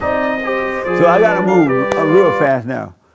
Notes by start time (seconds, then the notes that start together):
0.00 C4 D#4 D5 D#5
0.43 G4 C5
0.84 F3 G#4 D5
1.23 D4 B4
1.47 A4 F5
1.65 G3 G4 B4 D5
2.07 F4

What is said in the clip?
So I got to move uh, real fast now.